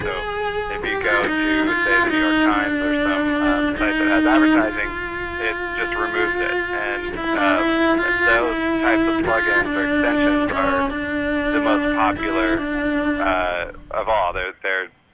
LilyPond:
\new Staff \with { instrumentName = "cello" } { \time 4/4 \tempo 4 = 143 gis'2 g'8 f'8 dis'4 | f'4 dis'4 d'2~ | d'4 dis'2 f'4~ | f'1~ |
f'4 e'8 d'8 e'4 f'4 | e'2 f'4 d'4~ | d'4 cis'4 d'2~ | d'4 e'4 d'2 | }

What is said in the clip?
So if you go to, say, the New York Times or some um, site that has advertising, it just removes it. And um, those types of plugins or extensions are the most popular uh, of all. They're, they're